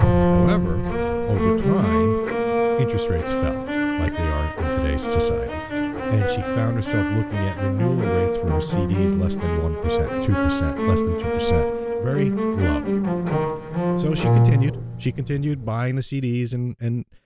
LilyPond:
\new Staff \with { instrumentName = "double bass" } { \time 4/4 \tempo 4 = 131 f2 ais4 a8 g8 | a4 ais2 c'4 | d'4 dis'4 c'4 ais4 | dis'8 d'8 c'8 b8 c'4 d'4 |
dis'8 c'8 f8 ais4 dis8 f8 g8~ | g8 gis4 ais8 c'8 cis'4 a8~ | a8 ais2 g8 a8 d'8 | g8 f8 dis4 f4 ais,4 | }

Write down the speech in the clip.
However, over time, interest rates fell like they are in today's society. And she found herself looking at renewal rates for her CDs less than 1%, 2%, less than 2%, very low. So she continued. She continued buying the CDs and, and